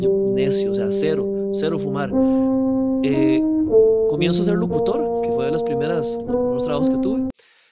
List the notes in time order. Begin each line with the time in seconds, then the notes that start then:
0.00 G3
2.12 C4
3.13 D#4
3.69 A3
4.17 F3
4.70 A#3
6.27 B3
6.79 C4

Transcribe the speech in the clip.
Yo, necio, o sea, cero, cero fumar. Eh, comienzo a ser locutor, que fue de las primeras, los primeros trabajos que tuve.